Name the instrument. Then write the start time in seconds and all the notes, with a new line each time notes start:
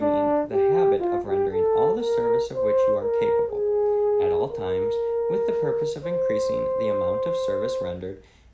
horn
0.00 D4
0.50 G4
0.99 F4
1.27 G4
1.51 A4
1.98 A#4
2.53 C5
3.00 A#4
3.49 G#4
4.50 A#4
6.02 C5